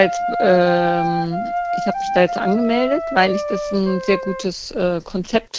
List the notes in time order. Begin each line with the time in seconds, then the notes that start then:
0.00 F5
0.64 G5
1.30 F5
1.93 G5
2.26 F5
2.53 E5
3.16 D5
3.84 C5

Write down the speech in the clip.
jetzt, ähm, ich habe mich da jetzt angemeldet, weil ich das ein sehr gutes äh, Konzept